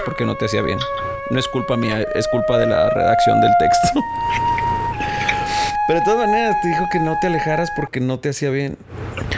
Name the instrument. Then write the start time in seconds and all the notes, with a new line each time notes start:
flute
0.00 C#5
2.00 D#5
2.95 F5
3.96 A#5
4.92 G#5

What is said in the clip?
porque no te hacía bien. No es culpa mía, es culpa de la redacción del texto. Pero de todas maneras te dijo que no te alejaras porque no te hacía bien.